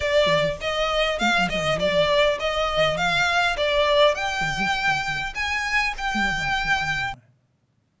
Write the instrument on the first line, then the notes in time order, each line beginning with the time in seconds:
violin
0.00 D5
0.60 D#5
1.19 F5
1.49 D#5
1.79 D5
2.39 D#5
2.97 F5
3.56 D5
4.14 G5
5.34 G#5
5.97 G5